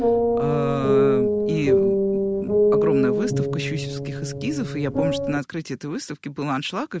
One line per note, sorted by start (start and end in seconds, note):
0.00 0.82 A#3
0.82 1.64 G#3
1.65 2.47 G3
2.47 3.30 G#3
3.30 4.94 C#3
4.94 5.35 C#4